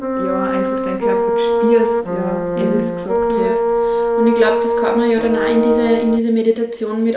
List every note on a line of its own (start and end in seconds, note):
0.00 1.00 C4
1.00 2.03 A#3
2.04 3.07 F3
3.07 5.14 A#3
5.15 6.19 D#3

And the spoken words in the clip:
ja, einfach deinen Körper spürst, ja, eh, wie du es gesagt Ja. hast. Und ich glaube, das kann man ja dann auch in diese, in diese Meditation mit